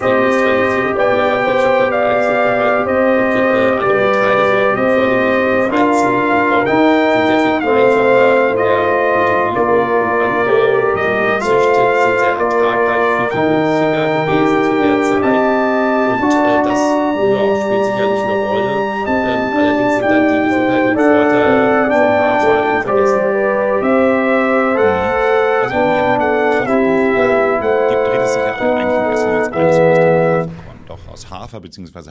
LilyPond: <<
  \new Staff \with { instrumentName = "trumpet" } { \time 4/4 \tempo 4 = 63 dis''4 g''4 f''4 dis''4 | d''4 dis''4 f''4 g''4 | f''4 dis''4 d''4. dis''8 | f''4 d''4 g''2 |
a''4. ais''2~ ais''8 | a''4 g''4 fis''4 g''4 | d''4 e''4 fis''4 g''8 fis''8 | e''4 fis''2 e''4 | }
  \new Staff \with { instrumentName = "horn" } { \time 4/4 c''4 d''8 c''8 d''4 c''4 | b'4 c''4 ais'2 | c''2 ais'2 | c''4 ais'2. |
dis''4 d''2. | dis''8 d''4 c''8 d''2 | c''8 b'8 c''2 b'8 a'8 | g'4 c''4 b'8 a'8 gis'4 | }
  \new Staff \with { instrumentName = "trombone" } { \time 4/4 g'1~ | g'2 f'4 dis'4 | c'4 f'2 g'4 | f'2 dis'4 g'4~ |
g'4 fis'4 g'2~ | g'2 a'4 d'4 | g'2 a'4 d'4 | e'2 dis'4 b4 | }
  \new Staff \with { instrumentName = "tuba" } { \time 4/4 c'4 b2 c'4 | g4 c'4 d'4 dis'4 | a2 ais4 a8 g8 | a4 ais4 dis4 dis'8 d'8 |
c'4 d'4 g2 | c'8 d'8 dis'4 d'8 c'8 b8 a8 | g4 c'4 a4 b4 | c'8 b8 a4 b4 e4 | }
>>